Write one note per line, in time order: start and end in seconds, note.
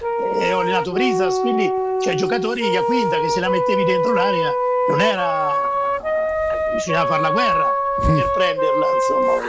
0.00 0.86 A#4
0.87 2.58 F#4
2.58 3.43 A#4
3.43 5.14 B4
5.14 6.00 C#5
6.02 6.86 D#5
6.86 8.55 C#5
8.55 9.41 C5